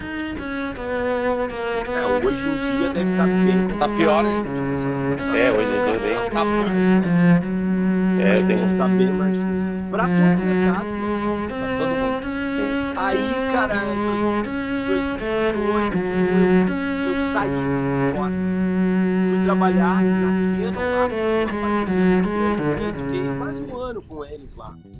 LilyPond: \new Staff \with { instrumentName = "cello" } { \time 4/4 \tempo 4 = 81 dis'8 cis'8 b4 ais8 b8 cis'4 | fis4 gis4 cis4 cis'8 b8 | ais8 gis8 fis8 f8 fis2~ | fis4. f8 fis8 gis4 c'8~ |
c'8 cis'4 c'4 gis4 cis'8~ | cis'8 a8 gis8 fis4 cis'4 cis8~ | cis8 fis2.~ fis8 | b8 a8 gis8 fis8 gis8 d16 gis16 cis4 | }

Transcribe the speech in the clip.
Né? É, hoje em dia deve estar tá bem complicado. Tá pior ainda. Com essa, com essa é, hoje em dia bem. Tá muito pior. É, eu tenho... Deve estar tá bem mais difícil. Para todos os mercados, né, cara? Para todo mundo. Sim. Aí, cara, 2008 eu, eu saí fora fui trabalhar na Canon lá, porque tinha uma parceria muito grande com eles, fiquei quase um ano com eles lá.